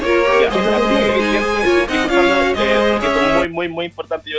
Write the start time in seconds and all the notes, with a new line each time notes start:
0.00 A#3 F4 A#4 C#5
0.25 G4
0.48 G#3 G#4 C5 D#5
1.17 D#4 G#5
1.40 G#4
1.62 A#3 F4 C#5
1.87 C4 D#4 D#5 F#5
2.08 C#4 F4 C#5 F5
2.35 F#4
2.53 G#3 G#4 C5 D#5
2.99 C#4 C#5 E5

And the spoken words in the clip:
Ya, o sea, sigue vigente, disculpando, eh, porque esto es muy, muy, muy importante, yo